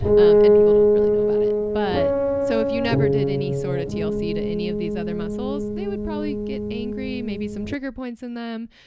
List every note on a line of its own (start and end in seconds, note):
0.03 1.93 G#3
1.93 2.89 C#4
2.91 3.87 C#3
3.87 7.74 G#3